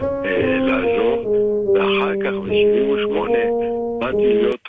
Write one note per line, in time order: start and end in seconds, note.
0.00 0.41 C#4
0.41 0.82 C4
0.82 1.23 A#3
1.23 1.64 G#3
1.64 2.47 G3
2.48 3.26 G#3
3.26 4.08 A#3
4.11 4.52 G#3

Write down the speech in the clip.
אה, לעזוב, ואחר כך, ב-78, באתי להיות